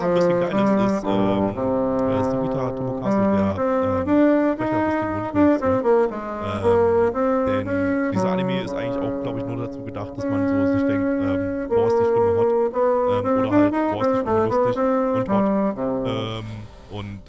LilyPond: \new Staff \with { instrumentName = "bassoon" } { \time 4/4 \tempo 4 = 118 f4 g4 g,4 c4~ | c2 g4 c'4 | d'4 dis'4. d'8 c'8 ais8 | gis4 ais4 c'4 cis'4 |
fis4 cis2. | cis'2. ais4~ | ais4 b4 c'8 d'8 dis'8 c'8 | a8 b8 c'4 g4 c4 | }